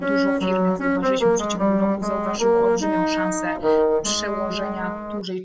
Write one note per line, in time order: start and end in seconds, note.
0.01 0.40 C#4
0.40 0.78 F#3
0.78 0.98 C#4
1.01 1.20 C4
1.20 1.38 A#3
1.38 1.58 G#3
1.58 1.98 G3
2.01 2.39 G#3
2.39 2.79 A#3
2.80 3.60 D#4
3.61 4.01 D#3
4.03 5.21 G#3